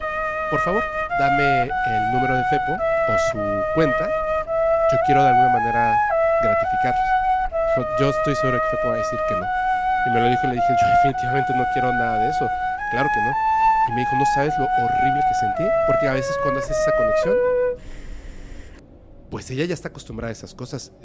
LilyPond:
\new Staff \with { instrumentName = "flute" } { \time 4/4 \tempo 4 = 108 dis''2 f''4 fis''4~ | fis''4 e''4 dis''2 | e''4 fis''4 gis''4 e''4 | fis''4. e''8 dis''2~ |
dis''4 fis''2 f''4 | fis''2. gis''4 | a''4 gis''4 fis''2 | e''4 cis''4 dis''4 b'4 | }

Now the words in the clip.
por favor, dame el número de Fepo o su cuenta. Yo quiero de alguna manera gratificarlos. Dijo, yo estoy seguro que Fepo va a decir que no. Y me lo dijo y le dije, yo definitivamente no quiero nada de eso. Claro que no. Y me dijo, no sabes lo horrible que sentí. Porque a veces cuando haces esa conexión, pues ella ya está acostumbrada a esas cosas.